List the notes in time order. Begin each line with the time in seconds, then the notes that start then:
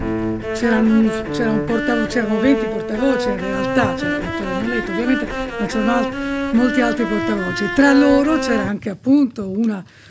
0.00 A2
0.42 A3
0.62 B3
0.88 C#4
1.04 A3
1.27 D3
1.71 D4
2.10 A3
2.96 B3
3.39 C4
3.99 D4
4.25 E4
4.43 C4
4.65 F4
4.86 E4
5.04 D4
5.30 C4
5.48 A#3
5.70 C4
6.12 C#4
6.57 D4
6.98 E4
7.38 F4
7.82 B3
8.25 C4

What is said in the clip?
c'erano, un, c'era un portavo, c'erano 20 portavoce in realtà, c'era Vittorio Agnoletto ovviamente, ma c'erano alt- molti altri portavoce. Tra loro c'era anche appunto una